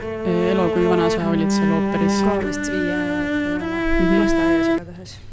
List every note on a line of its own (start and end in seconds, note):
0.00 1.20 A3
1.21 2.41 G3
2.43 3.59 D4
3.59 4.78 E4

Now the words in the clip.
Eh, Elo, kui vana sa olid seal ooperis? ka vist viie-kuuene mm -hmm., lasteaias igatahes.